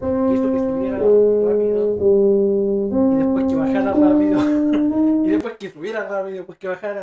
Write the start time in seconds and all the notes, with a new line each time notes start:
0.01 C4
0.98 G#3
1.99 G3
2.91 C4
3.93 D4
4.90 D#4